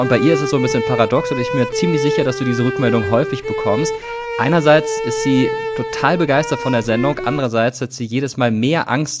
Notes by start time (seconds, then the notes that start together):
0.01 G4
0.54 A4
1.15 B4
1.70 A4
2.28 G4
3.43 A4
4.00 A#4
4.57 A4
6.27 A#4
6.87 F4
7.15 F#4